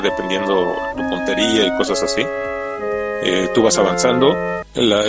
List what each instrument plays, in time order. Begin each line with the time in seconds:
0.00 tuba C#4, trombone E4, horn C#5, trumpet A5
0.93 tuba C4, trombone D#4, horn D#5, trumpet G#5
1.40 trumpet F#5
1.84 tuba C#4, trombone G#4, horn C#5, trumpet E5
2.78 tuba G#3, horn C5, trumpet D#5
3.24 tuba F#3
3.68 tuba F3, trombone A4, trumpet F5
4.19 trumpet D#5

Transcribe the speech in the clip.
dependiendo tu puntería y cosas así, eh, tú vas avanzando. La-